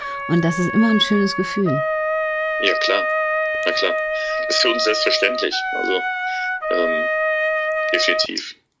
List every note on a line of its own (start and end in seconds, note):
0.00 1.65 C#5
1.65 5.50 D#5
5.51 6.61 F#5
6.61 8.26 D#5